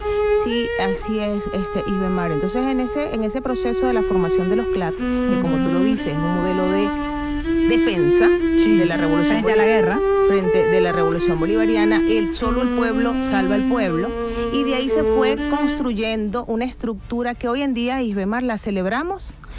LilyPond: \new Staff \with { instrumentName = "viola" } { \time 4/4 \tempo 4 = 121 gis'4 ais'4 gis'2~ | gis'2. fis'4~ | fis'2 b4 c'4 | d'2. e'4 |
f'4 e'4 d'4 a'4 | g'4 a'4 g'8 f'8 e'4~ | e'4 b4 c'2 | ais2 a4 d'4 | }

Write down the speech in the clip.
Sí, así es, este Isbemar. Entonces, en ese, en ese proceso de la formación de los CLAD, que como tú lo dices, es un modelo de defensa Sí, de la revolución frente a la guerra. frente de la revolución bolivariana, el solo el pueblo salva al pueblo y de ahí se fue construyendo una estructura que hoy en día Isbemar la celebramos